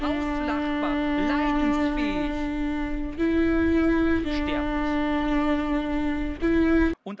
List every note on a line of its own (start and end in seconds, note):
0.00 3.18 D4
3.18 4.24 E4
4.24 6.38 D4
6.41 6.94 E4